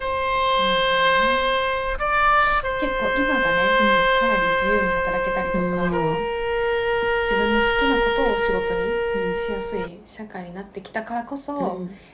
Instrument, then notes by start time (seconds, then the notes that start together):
oboe
0.00 C5
1.98 D5
2.63 C5
5.92 A#4